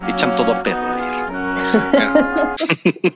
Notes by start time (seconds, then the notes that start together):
0.00 F#3 A#3 C#4 F#4
0.63 B2 B3 D#4
0.96 F4 G#4
1.26 F#2 C#4 A#4
1.32 F#4
1.93 C#3 F4 G#4
2.27 B3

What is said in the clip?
Echan todo a perder. ¿no? Bueno,